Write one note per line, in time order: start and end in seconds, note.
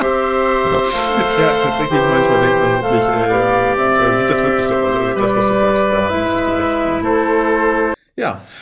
0.00 0.92 C4
0.00 0.94 G4
0.00 3.28 C5
0.00 0.90 E5
0.90 1.88 A3
0.90 1.87 A4
0.90 1.84 F5
1.88 2.82 E3
1.88 2.80 G4
1.88 2.81 G5
2.80 3.29 A3
2.80 3.27 A4
2.80 3.75 F5
3.28 3.76 B3
3.28 6.09 G4
3.28 4.68 D5
3.76 5.15 C4
3.76 5.17 E5
4.69 5.15 C5
5.15 6.09 G3
5.15 7.02 B4
5.15 6.08 D5
6.08 7.01 G#3
6.08 7.94 E4
6.08 7.02 E5
7.01 7.94 A3
7.01 7.94 A4
7.01 7.94 C5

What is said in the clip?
Ja. ja. tatsächlich, manchmal denkt man wirklich, ähm, äh, sieht das wirklich so aus. Also das, was du sagst, da muss ich dir recht geben. Ja,